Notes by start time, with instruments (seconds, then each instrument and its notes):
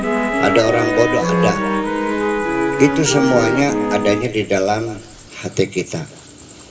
0.00 cello G#3, viola B3, saxophone G#4, trumpet E5
0.31 cello A#3, viola C#4
0.61 cello B3, viola D#4, saxophone F#4, trumpet D#5
0.94 saxophone B4
1.21 cello F3, viola G#4, trumpet C#5
1.53 cello G3, viola D#4, saxophone A#4
1.83 cello G#3, trumpet B4
2.14 saxophone G#4
2.44 cello C#3, viola E4
2.75 viola C#4
3.04 cello D#3, viola A#3, saxophone G4, trumpet A#4
3.34 viola B3
3.51 viola C#4
3.65 cello G#2, viola B3, saxophone D#4, trumpet G#4